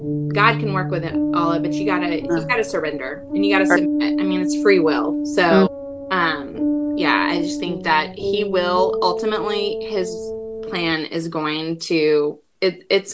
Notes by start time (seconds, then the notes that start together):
0.00 D3
1.10 D4
2.21 C#4
3.29 D4
5.44 C#4
6.57 D4
7.64 F#3
8.21 G3
8.73 A3